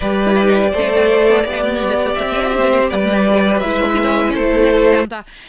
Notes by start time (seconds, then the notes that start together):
0.00 G3 G4 B4 D5
0.71 A3 A4 C5
1.44 B3 G4 D5
2.14 C4 E5
2.54 C5
2.89 G3 B4 D5
3.59 G#3 E4 E5
4.33 A3 A4 C5